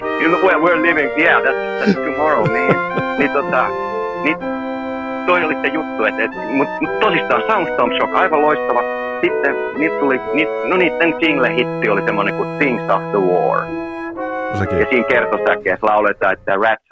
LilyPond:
<<
  \new Staff \with { instrumentName = "trumpet" } { \time 4/4 \tempo 4 = 123 dis''4 f''2 g''4 | e''4 f''4 g''4 a''4~ | a''4 g''2.~ | g''4 a''4 g''4 fis''4 |
e''4 dis''2 b'4 | e''8 fis''2~ fis''8 gis''4~ | gis''1~ | gis''4 fis''4 e''4 dis''4 | }
  \new Staff \with { instrumentName = "horn" } { \time 4/4 ais'4. c''8 d''2 | c''1~ | c''1~ | c''2 b'4 c''8 b'8~ |
b'8 a'8 b'2 fis'4 | b'4 cis''4 b'2~ | b'1~ | b'4 c''4 cis''4. c''8 | }
  \new Staff \with { instrumentName = "trombone" } { \time 4/4 g'4 f'4 ais'2 | g'4 f'4. e'8 f'4~ | f'4 e'2.~ | e'4 dis'4 e'4. dis'8 |
e'4 fis'2 dis'4 | e'2 dis'4 e'4~ | e'1~ | e'4 fis'4 gis'4 a'8 gis'8 | }
  \new Staff \with { instrumentName = "tuba" } { \time 4/4 dis'4 d'8 c'8 ais8 gis8 g4 | c'8 ais8 a8 f8 c'4 f8 g8 | a8 f8 c'2.~ | c'4 fis4 g4 a8 b8 |
c'4 b2 a4 | gis4 a4 b4 e4~ | e1 | e'4 dis'4 cis'4 fis8 gis8 | }
>>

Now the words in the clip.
Niin, we're, living, yeah, that's, that's tomorrow, man. niin, tota, toi oli se juttu, että, että mutta mut tosissaan Soundstorm Shock, aivan loistava sitten niitä tuli, niit, no niiden single-hitti oli semmoinen kuin Things of the War. No sekin. Ja siinä kertosäkeessä lauletaan, että rats